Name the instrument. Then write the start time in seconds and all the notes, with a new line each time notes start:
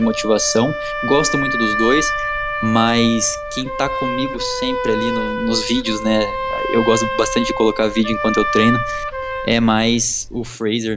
oboe
0.00 D5
3.65 C5
4.37 B4
5.84 C5
8.03 D5
9.12 C5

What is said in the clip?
motivação. Gosto muito dos dois, mas quem tá comigo sempre ali no, nos vídeos, né, eu gosto bastante de colocar vídeo enquanto eu treino, é mais o Fraser